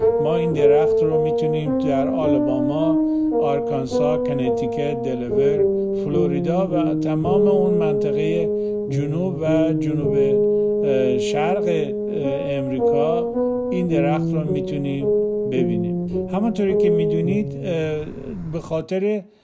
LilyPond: \new Staff \with { instrumentName = "tuba" } { \time 4/4 \tempo 4 = 108 ais4 a4 ais4 c'4 | d'4 dis'4 ais4 b4 | ais4. gis8 g4 f4 | dis4 gis2. |
cis4 dis4 gis2~ | gis2 cis'4 ais4 | b4 e4 fis4 gis4 | f4 fis4 gis4 cis4 | }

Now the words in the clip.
ما این درخت رو می‌تونیم در آلباما آرکانسا کنتیکت دلور فلوریدا و تمام اون منطقه جنوب و جنوب شرق امریکا این درخت رو می‌تونیم ببینیم. همانطوری که می‌دونید به خاطر